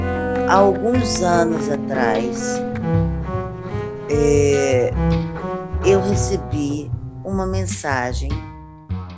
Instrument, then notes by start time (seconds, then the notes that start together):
double bass
0.00 B3
1.29 A#3
1.50 G#3
1.96 A#3
2.38 B3
2.81 E3
3.25 F#3
3.69 G#3
4.09 A#3
4.50 B3
4.94 E3
5.40 F#3
5.84 B2